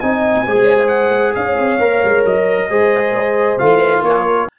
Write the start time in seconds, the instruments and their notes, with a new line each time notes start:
0.00 tuba C4, trombone D#4, horn D#5, trumpet G#5
0.46 tuba G#3, trombone G#4, horn C5
0.88 trumpet F#5
1.35 tuba C#4, horn C#5, trumpet F5
1.58 tuba C4
1.79 tuba A#3, trombone A#4
2.04 tuba G#3
2.24 tuba F#3, trumpet D#5
2.69 tuba G#3, trombone G#4, horn C5
3.58 tuba A3, trombone F4, trumpet F5
4.01 tuba A#3, horn A#4, trumpet C#5